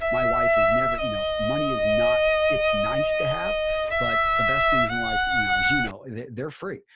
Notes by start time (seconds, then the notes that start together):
0.00 E5
0.97 D#5
3.90 E5
4.89 F#5